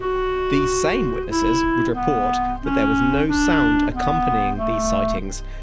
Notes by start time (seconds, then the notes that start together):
0.00 F#4
1.28 E4
1.92 B3
2.62 C#4
3.26 D4
3.92 B3
4.56 A3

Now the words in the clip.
These same witnesses would report that there was no sound accompanying these sightings,